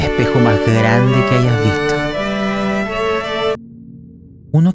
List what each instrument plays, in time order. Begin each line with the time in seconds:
0.00 cello D4, viola F#4, violin A4 D5
0.70 cello G3, viola G4, violin B4
1.06 violin C#5 E5
1.40 cello D3, viola A4, violin D5 F#5
2.11 cello G3, viola B4, violin E5
2.85 cello A3, viola A4, violin C#5
3.23 violin D5